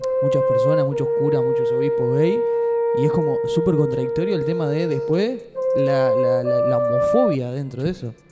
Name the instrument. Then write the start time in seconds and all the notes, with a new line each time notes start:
horn
0.00 C5
0.91 A#4
5.55 C5
6.44 D5